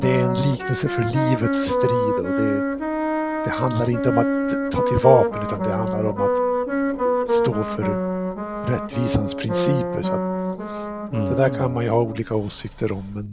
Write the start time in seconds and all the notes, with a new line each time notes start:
0.00 F#3
0.58 F#4
0.84 F4
1.13 D#4
1.40 C#4
1.66 B3
2.21 C#4
2.79 D#4
3.91 C#4
4.72 B3
5.01 A#3
5.30 G#3
5.58 F#3
6.15 B3
6.65 C#4
6.97 B3
7.27 A#3
7.49 G#3
7.80 F#3
8.35 G#3
8.89 C#3
9.48 F3
10.01 F#3
10.57 G#3
11.10 C#3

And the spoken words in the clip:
det är en liknelse för livets strid och det, det handlar inte om att ta till vapen utan det handlar om att stå för rättvisans principer. Så att Mm. det där kan man ju ha olika åsikter om, men